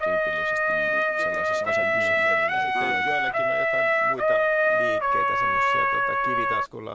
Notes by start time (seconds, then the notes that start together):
0.00 D#5
1.65 E5
2.48 F#5
3.33 E5
4.18 D#5
5.00 C#5